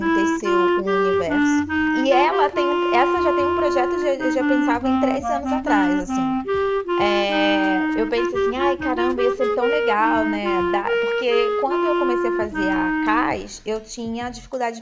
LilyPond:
\new Staff \with { instrumentName = "clarinet" } { \time 4/4 \tempo 4 = 144 e'4 f'4 g'4 d'4 | dis'4 f'8 g'8 f'2~ | f'2 dis'8 d'4 c'8~ | c'8 ais8 c'8 d'4 c'4 g'8~ |
g'8 f'4 dis'2 f'8 | g'8 f'8 dis'8 f'8 g'8 gis'8 ais'4 | dis'4 f'4 ais'4 gis'4 | f'2 dis'2 | }